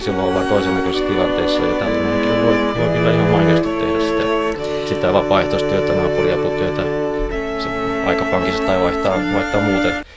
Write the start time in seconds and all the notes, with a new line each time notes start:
0.00 A#3 C#4 F#4 F#5
0.93 B3 D4 D5
1.82 G#3 B3 E4
2.74 E3 E4 G#4
3.63 A3 A4 C#5
4.56 D3 F#4 D5
7.30 A3 C#4 E5
9.10 D4 F5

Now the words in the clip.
silloin ollaan toisen näköisessä tilanteessa ja tällainen henkilö voi, voi kyllä ihan mainiosti tehdä sitä, sitä vapaaehtoistyötä, naapuriaputyötä aikapankissa tai vaihtaa, vaihtaa muuten